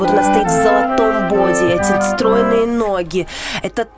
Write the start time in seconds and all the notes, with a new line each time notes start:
0.00 F3 D4 B4 G5
0.22 G3
0.43 A3 C4 A4 F5
0.65 B3
0.86 C4 G4 E5
1.32 F3 A4 D5
1.75 G3 B3 G4
1.98 F4
2.17 C3 G3 E4 C5